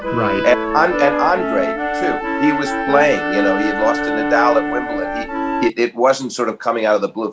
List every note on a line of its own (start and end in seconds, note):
0.00 0.44 G#3
0.00 0.88 E4
0.00 0.66 B4
0.00 0.44 B4
0.44 0.88 A3
0.44 0.87 C#5
0.69 1.10 A4
0.88 1.31 B3
0.88 1.32 D4
0.88 1.33 D5
1.10 1.32 G#4
1.31 1.75 A3
1.31 1.73 C#4
1.31 5.70 A4
1.31 1.77 E5
1.73 2.17 D4
1.73 2.20 D4
1.73 2.19 F#5
2.19 2.86 C#4
2.19 2.41 E4
2.19 2.63 A5
2.41 2.63 D4
2.64 2.85 E4
2.64 3.07 G5
2.85 3.07 A3
2.85 3.06 C#4
3.08 5.27 D4
3.08 3.95 D4
3.08 5.03 F#5
3.95 4.83 D3
4.83 5.26 D4
5.03 5.25 G5
5.26 5.70 C#4
5.26 5.70 E4
5.26 5.70 A5